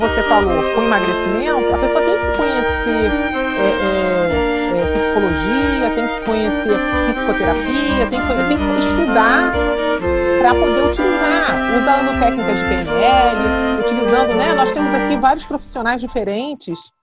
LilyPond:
<<
  \new Staff \with { instrumentName = "violin" } { \time 4/4 \tempo 4 = 126 dis''2. d''4~ | d''4 g''2. | f''2 g''2~ | g''8 f''8 g''2.~ |
g''4 f''4 dis''2 | d''4 c''4 d''4 f''4 | e''2 f''4 d''4 | dis''4 d''4.~ d''16 c''16 ais'4 | }
  \new Staff \with { instrumentName = "oboe" } { \time 4/4 ais'4 c''2 ais'4~ | ais'2. c''4~ | c''4 ais'2.~ | ais'2 d''4 g'4 |
c''4 f'4 ais'4 f'4~ | f'8 ais'8 a'4 ais'4 g'4~ | g'2 a'4 f'4~ | f'4. g'8 a'4 g'4 | }
  \new Staff \with { instrumentName = "viola" } { \time 4/4 g'2 f'2~ | f'4 dis'2.~ | dis'4 d'4 dis'2~ | dis'2 d'4 dis'4~ |
dis'4 d'8 c'16 d'4~ d'16 c'4 | d'8 dis'8 f'2 d'4 | c'2. ais4 | c'4 ais4 a4 d'4 | }
  \new Staff \with { instrumentName = "bassoon" } { \time 4/4 dis'8 d'8 c'8 ais8 a4 ais4~ | ais4 dis4 dis'8 d'8 c'8 ais8 | gis4 ais4 dis2 | dis'4. d'8 c'8 b8 c'8 ais8 |
gis8 g8 gis8 f8 g4 a4 | ais4 f4 ais4 b4 | c'4 c4 f4 ais4 | a4 ais4 fis4 g4 | }
>>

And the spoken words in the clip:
você falou, com emagrecimento, a pessoa tem que conhecer é, é, psicologia, tem que conhecer psicoterapia, tem que, tem que estudar para poder utilizar, usando técnicas de PNL, utilizando, né? Nós temos aqui vários profissionais diferentes